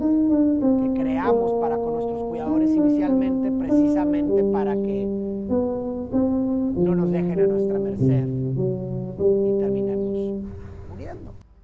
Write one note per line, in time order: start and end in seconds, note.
0.00 0.29 D#4
0.29 0.60 D4
0.61 1.22 C4
1.24 2.46 A#3
2.46 2.76 D#4
2.76 3.06 D4
3.06 3.67 C4
3.68 4.27 D4
4.27 5.49 G3
5.49 6.10 B3
6.12 6.73 C4
6.76 7.35 F3
7.35 7.96 G3
7.99 8.56 C3
8.56 9.17 F#3
9.18 10.40 G3